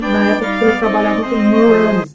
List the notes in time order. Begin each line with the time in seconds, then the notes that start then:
0.00 B3 D4 D5 G5
0.40 G3 D#4 F5
0.61 B3
0.80 C4 D#4 D#5
1.22 G#3 C4 C5
1.64 F3 G#4